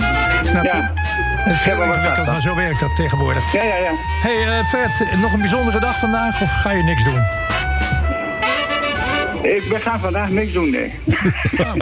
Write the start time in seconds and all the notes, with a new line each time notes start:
0.00 F5
0.46 G5
0.95 G#5
1.36 G5
1.80 F5
2.24 G#5
2.71 A#5
4.50 A5
5.39 G5
6.68 A5
7.14 E5
7.58 F#5
8.03 E5
8.93 F#5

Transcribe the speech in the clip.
Snap je? Ja. Het is heel ingewikkeld, maar zo werkt dat tegenwoordig. Ja, ja, ja. hey, Fred, nog een bijzondere dag vandaag of ga je niks doen? Ik ben- ga vandaag niks doen, nee.